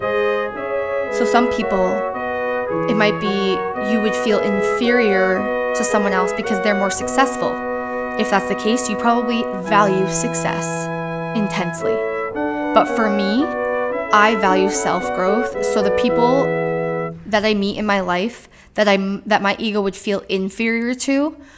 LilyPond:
<<
  \new Staff \with { instrumentName = "trumpet" } { \time 4/4 \tempo 4 = 112 dis''4 e''2. | dis''4 cis''2 dis''4 | e''4 fis''4 dis''4. e''8 | fis''4 dis''2.~ |
dis''2 gis''2~ | gis''2 e''4 fis''4~ | fis''4 d''4 e''4 fis''4~ | fis''4 e''8 d''8 e''2 | }
  \new Staff \with { instrumentName = "horn" } { \time 4/4 c''4 cis''4 b'4 cis''4 | b'2 ais'4 b'4~ | b'4 cis''4 b'2 | cis''4 b'2.~ |
b'1~ | b'2 cis''4 a'8 b'8 | cis''4 b'4~ b'16 a'4.~ a'16 | d''8 cis''8 b'8 a'8 gis'2 | }
  \new Staff \with { instrumentName = "trombone" } { \time 4/4 gis'2. fis'4~ | fis'4 gis'4 fis'2 | gis'4 fis'2 gis'4 | fis'1~ |
fis'2 e'2~ | e'2. d'4 | cis'4 fis'4 e'4 d'8 e'8 | fis'4 b2. | }
  \new Staff \with { instrumentName = "tuba" } { \time 4/4 gis4 cis'4 gis4 ais4 | b4 e4 fis4 b4 | ais8 gis8 ais4 b4 ais8 gis8 | ais4 b2.~ |
b2 e2~ | e2 a4 d'4 | ais4 b4 cis'4 d'8 cis'8 | b8 a8 gis8 fis8 e2 | }
>>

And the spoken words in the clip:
So, some people, it might be you would feel inferior to someone else because they're more successful. If that's the case, you probably value success intensely. But for me, I value self growth. So, the people that I meet in my life that I that my ego would feel inferior to